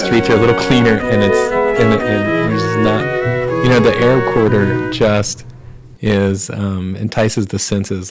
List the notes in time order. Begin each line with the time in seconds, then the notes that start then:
0.00 F#3 C#4 A#4 F#5
0.99 B3 F#4 D#5
1.26 A3
1.49 G#3 G#4 E5
1.75 A#3 C#4
1.98 B3 D#4 F#4 D#5
2.23 E3 E4 G#4
2.48 F#4 A#4 C#5
2.73 D#3
2.97 C#3 B4 D#5
3.21 B2 E5
3.48 E3 G#4 C#5
3.70 C#3
3.96 F#3 F#4 A#4
4.36 E4
4.46 B2 D#4 F#4 B4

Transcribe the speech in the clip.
streets are a little cleaner, and it's and and there's just not, you know, the Arab quarter just is um, entices the senses.